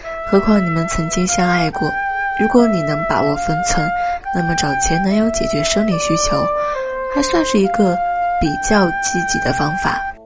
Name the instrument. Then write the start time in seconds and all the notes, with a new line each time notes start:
flute
0.03 E5
1.27 F5
1.71 G5
2.56 E5
3.34 F5
4.24 G5
5.09 E5
5.91 D5
6.74 C5
7.63 F5
8.44 G5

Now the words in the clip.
何况你们曾经相爱过，如果你能把握分寸，那么找前男友解决生理需求，还算是一个比较积极的方法。